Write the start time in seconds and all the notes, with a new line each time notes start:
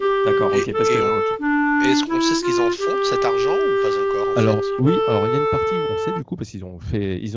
0.00 G4
0.71 A4
1.39 D4
2.06 E4
2.40 F4
2.77 G4
4.83 A4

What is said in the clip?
D'accord, ok, parce que est-ce qu'on sait ce qu'ils en font de cet argent ou pas encore Alors oui, alors il y a une partie qu'on sait du coup parce qu'ils ont fait, ils